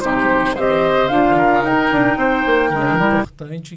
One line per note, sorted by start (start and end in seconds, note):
0.00 0.56 C3
0.00 0.55 D#4
0.00 0.55 G4
0.00 0.54 C5
0.55 1.10 C4
0.55 1.10 G4
0.55 1.36 C5
0.55 1.08 D#5
1.08 1.62 D4
1.08 1.64 F4
1.08 1.62 F5
1.37 2.18 A#4
1.62 1.89 D#4
1.62 2.73 D#4
1.62 3.25 G5
1.91 2.16 D4
2.16 2.43 C4
2.16 2.69 C5
2.45 2.73 A#3
2.69 2.98 G#3
2.69 3.23 A#4
2.75 2.99 D4
2.98 3.25 G3
2.98 3.25 E4